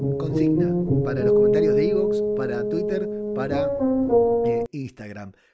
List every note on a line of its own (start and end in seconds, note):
0.00 0.29 C#3
0.30 0.56 D#3
0.56 0.85 F3
0.89 1.17 C#3
1.17 3.50 G#3
3.51 3.79 C#4
3.79 4.08 C4
4.09 4.66 A#3